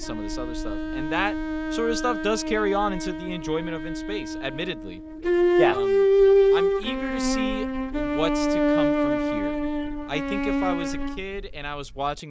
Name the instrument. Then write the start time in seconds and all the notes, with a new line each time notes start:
viola
0.00 D#4
5.24 F4
5.73 G4
6.83 C4
7.92 D4
10.11 C#4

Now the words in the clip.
some of this other stuff. And that sort of stuff does carry on into the enjoyment of In Space, admittedly. Yeah. Um, I'm eager to see what's to come from here. I think if I was a kid and I was watching